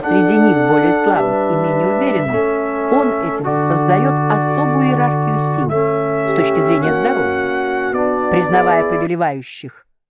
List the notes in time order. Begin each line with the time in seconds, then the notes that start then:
0.00 D4 A4 F#5
1.13 G3 B4 E5
2.30 A3 C#4 A4
3.43 D3 F#4 D5
5.68 A3 C#4 E5
6.24 G4
6.81 A#3 F#4 F#5
7.92 B3 D4 D5
8.48 E4 G#4